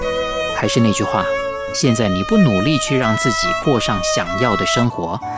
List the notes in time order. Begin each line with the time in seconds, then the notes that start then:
0.02 D#5
0.62 C#5
1.83 D#5
3.02 E5
3.64 D#5
4.26 E5